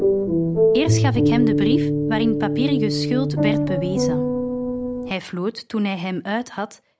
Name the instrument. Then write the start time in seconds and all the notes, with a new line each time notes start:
tuba
0.00 G3
0.26 E3
0.55 A3
0.86 A2
1.15 D3
3.37 D4
3.66 C#4
3.94 B3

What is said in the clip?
Eerst gaf ik hem de brief waarin Papirius' schuld werd bewezen. Hij floot toen hij hem uit had